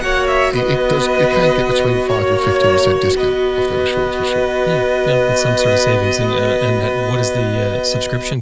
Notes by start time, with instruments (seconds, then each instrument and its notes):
0.00 cello A#3, viola F#4, violin C#5 F#5
0.27 violin E5
0.52 cello B3, violin B4 D#5
2.08 cello A#3, violin C#5
3.15 cello B3, violin B4 D#5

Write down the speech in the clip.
it, it does it can get between five and fifteen percent discount off their insurance for sure. Hmm, no it's some sort of savings and and, and what is the uh, subscription